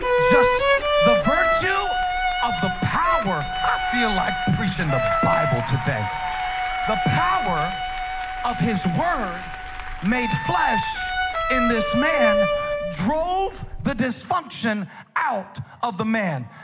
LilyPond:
\new Staff \with { instrumentName = "violin" } { \time 4/4 \tempo 4 = 148 b'4. cis''8 d''4 e''4 | fis''2.~ fis''8 e''8 | fis''1 | e''2 fis''2~ |
fis''1~ | fis''1~ | fis''4 a''2 fis''4 | e''4 d''2. | }